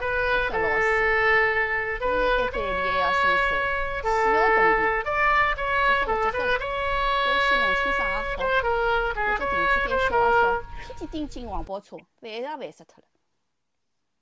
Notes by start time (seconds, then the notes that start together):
0.00 B4
0.52 A4
2.00 B4
2.52 C#5
4.04 A4
5.05 D5
5.57 C#5
6.06 A4
6.33 B4
6.60 C#5
8.39 C5
8.63 A#4
9.15 G#4
9.39 C#5
9.89 C5
10.10 A#4